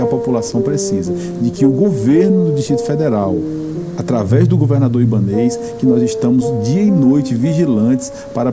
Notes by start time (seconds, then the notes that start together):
0.00 A#3
0.54 G3
1.05 F3
1.57 G3
2.12 A3
2.67 A#3
3.21 D#3
3.74 F3
4.27 A#2
5.31 A#3
5.83 A3
6.40 A#3
6.86 C4
7.41 C#4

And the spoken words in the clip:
a população precisa, de que o governo do Distrito Federal, através do governador Ibanês, que nós estamos dia e noite vigilantes para